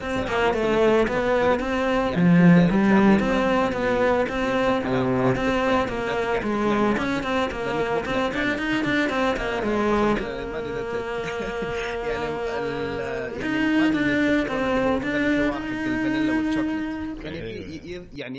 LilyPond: \new Staff \with { instrumentName = "cello" } { \time 4/4 \tempo 4 = 112 c'8 ais8 a4 b4 c'4 | f4 g4 c'4 b4 | c'4 c4 c'4 ais4 | gis4 cis'8 c'8 ais4 c'8 d'8 |
dis'8 d'8 c'8 ais8 gis4 ais4~ | ais1~ | ais4 dis'4 d'4 c'4 | d'4 dis'2. | }